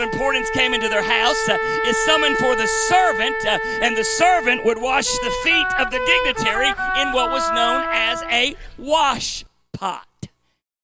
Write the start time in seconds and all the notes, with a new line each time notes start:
0.00 A4
5.05 B4
5.48 F#4
5.91 B4
6.35 A4
6.53 G4
6.76 F#4
7.16 E4